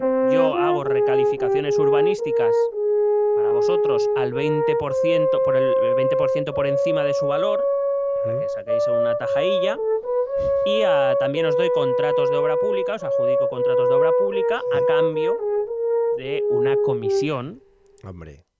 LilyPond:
\new Staff \with { instrumentName = "horn" } { \time 4/4 \tempo 4 = 111 c'4 f'8 gis'4 g'8 gis'4 | ais'4 gis'2. | ais'4 c''2. | cis''1 |
d''4 cis''4 a'8 b'8 cis''4~ | cis''4 b'2. | cis''4 b'4. ais'8 b'4 | ais'8 gis'8 ais'4 gis'4. g'8 | }